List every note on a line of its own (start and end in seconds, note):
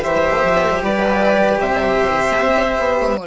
0.00 0.43 E3
0.00 3.16 G4
0.00 0.81 C5
0.00 0.82 E5
0.43 0.81 F3
0.81 1.59 G3
0.81 1.60 B4
0.81 1.60 D5
1.59 2.38 C3
1.59 3.17 C5
1.59 3.17 E5
2.38 2.77 C4
2.78 3.17 B3